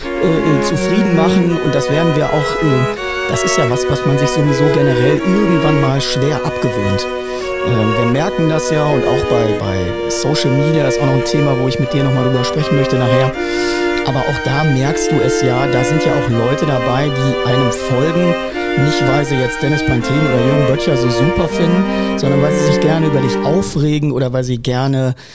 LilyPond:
<<
  \new Staff \with { instrumentName = "violin" } { \time 4/4 \tempo 4 = 81 cis''2 dis''4 e''4 | fis''8 e''8 dis''4 b'4 cis''4 | dis''2 cis''4 dis''4~ | dis''4 d''2.~ |
d''4 dis''4 f''4 g''4 | f''2 dis''4 d''4 | dis''4 f''4 g''4 f''8 dis''8 | d''4 dis''4 c''4 ais'4 | }
  \new Staff \with { instrumentName = "violin" } { \time 4/4 f'4 ais'4 b'2 | cis''4 b'2 ais'4 | b'2 cis''4 b'4 | gis'4 ais'2. |
d''4 c''4 ais'2 | a'4 b'4 c''4 d''4 | c''4 ais'2 c''4 | ais'2 a'4 g'4 | }
  \new Staff \with { instrumentName = "viola" } { \time 4/4 cis'4 fis'2 gis'4 | fis'2 gis'8 fis'8 e'4 | fis'1 | f'8 dis'8 f'2. |
g'2 f'4 dis'4 | f'2 g'2~ | g'4 f'4 dis'4 c'4 | f'4 ais8 c'8 d'2 | }
  \new Staff \with { instrumentName = "cello" } { \time 4/4 ais8 gis8 fis4 b4 ais8 gis8 | ais4 b4 e'8 dis'8 cis'4 | b2 ais4 b4~ | b4 ais2. |
b4 c'4 d'4 dis'4~ | dis'4 d'4 c'4 b4 | c'4 d'4 dis'4 a4 | ais4 g4 fis4 g4 | }
>>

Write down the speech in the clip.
äh, äh, zufrieden machen und das werden wir auch, äh, das ist ja was, was man sich sowieso generell irgendwann mal schwer abgewöhnt. Ähm, wir merken das ja und auch bei, bei Social Media ist auch noch ein Thema, wo ich mit dir nochmal drüber sprechen möchte nachher. Aber auch da merkst du es ja, da sind ja auch Leute dabei, die einem folgen, nicht weil sie jetzt Dennis Panthen oder Jürgen Böttcher so super finden, sondern weil sie sich gerne über dich aufregen oder weil sie gerne,